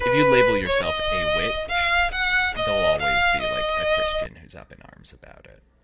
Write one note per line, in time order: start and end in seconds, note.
0.00 0.62 B4
0.65 0.82 C#5
0.82 1.68 D#5
1.68 2.11 F5
2.11 2.54 F#5
2.56 2.98 D#5
2.99 3.39 F5
3.39 4.24 D#5